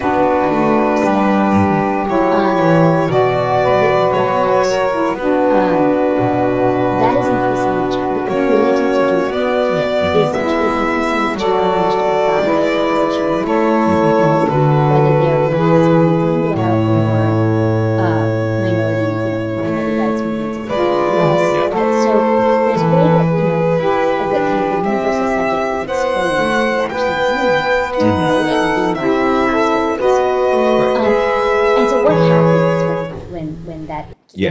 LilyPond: <<
  \new Staff \with { instrumentName = "violin" } { \time 4/4 \tempo 4 = 58 b'2 cis''4 d''4 | cis''4 b'2. | cis''4 d''4 e''4 d''4~ | d''4 cis''4 b'2 |
cis''1 | d''4 c''4 b'2 | e''4 fis''4 g''4 fis''4 | e''4 dis''4 e''4 cis''4 | }
  \new Staff \with { instrumentName = "saxophone" } { \time 4/4 fis'4 g'2 fis'8 b'8~ | b'8 ais'8 fis'2.~ | fis'2 e'4 a'4 | b'4 a'2 gis'4 |
a'1 | b'4 a'4. gis'8 g'4~ | g'4 c''4 b'4. a'8 | g'8 a'8 b'2. | }
  \new Staff \with { instrumentName = "saxophone" } { \time 4/4 d'2 e'4 fis'4~ | fis'8. e'16 d'2. | cis'4 b2 fis'4 | e'2 fis'4 e'4~ |
e'1 | f'4 e'2.~ | e'2. dis'4 | e'4 fis'4 gis'2 | }
  \new Staff \with { instrumentName = "double bass" } { \time 4/4 b8 a8 g4 fis8 e8 b,4 | fis4 b4 b,4 b4 | ais4 b4 gis4 fis4 | gis4 a4 d4 e4 |
a,2. a4 | gis4 a4 e4 e'8 d'8 | c'4 b8 a8 b2 | c'4 b8 a8 gis4 e4 | }
>>